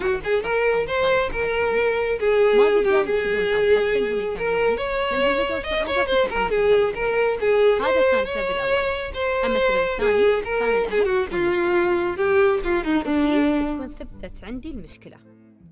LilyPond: \new Staff \with { instrumentName = "violin" } { \time 4/4 \tempo 4 = 138 fis'8 gis'8 ais'4 c''4 ais'4~ | ais'4 gis'4. g'8 gis'4~ | gis'2 ais'4 cis''4~ | cis''4 dis''8 cis''8 c''8 ais'8 gis'4 |
ais'4 gis'4 c''4 cis''4~ | cis''4 c''2 gis'4 | ais'4 gis'8 fis'8 f'2 | g'4 f'8 dis'8 d'2 | }